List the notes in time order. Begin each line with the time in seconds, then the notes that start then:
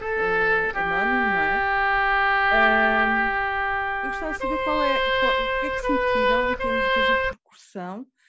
0.00 A4
0.73 G4
4.40 C5
5.82 B4
6.59 C5